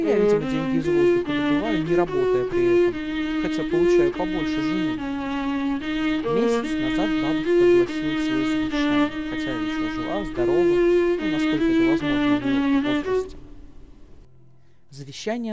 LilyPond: \new Staff \with { instrumentName = "viola" } { \time 4/4 \tempo 4 = 145 gis4 c'4 f'4 d'4 | dis'8 f'8 fis'4 f'4 dis'4~ | dis'4 f'4 dis'2 | cis'2 dis'4 ais4 |
dis'2 f'4 dis'4~ | dis'4 d'4 dis'2~ | dis'4 f'2 dis'4 | e'4 d'4 cis'4 d'8 fis'8 | }